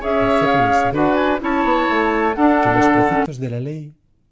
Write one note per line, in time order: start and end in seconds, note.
0.00 0.93 C#4
0.00 0.92 G#4
0.00 0.93 C#5
0.00 0.45 E5
0.45 0.92 F5
0.92 1.40 D4
0.92 1.39 F#4
0.92 1.40 B4
0.92 1.14 F#5
1.14 1.37 G#5
1.39 1.64 C#4
1.39 2.32 E4
1.39 2.36 C#5
1.39 2.34 A5
1.64 1.87 B3
1.89 2.35 A3
2.34 3.06 D4
2.34 2.77 D4
2.34 3.26 A4
2.34 3.26 F#5
2.77 3.23 D3
3.06 3.26 C#4